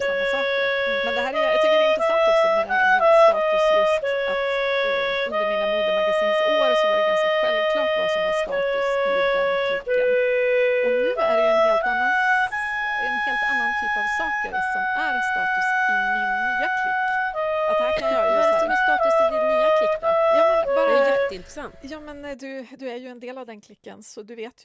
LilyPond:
\new Staff \with { instrumentName = "clarinet" } { \time 4/4 \tempo 4 = 90 cis''2 dis''4 e''4 | fis''8 e''8 dis''4 cis''2 | dis''1~ | dis''8. cis''2 b'4~ b'16~ |
b'8. e''4 fis''4 gis''4~ gis''16~ | gis''4.~ gis''16 fis''2~ fis''16~ | fis''2 dis''4 e''4 | fis''8 e''8 dis''4 e''4 cis''4 | }